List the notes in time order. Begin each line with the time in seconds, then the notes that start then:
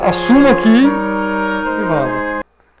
0.00 F3 F4 G#4 C#5
0.80 G3 D#4 A#4
1.64 G#3 C5
2.03 G#4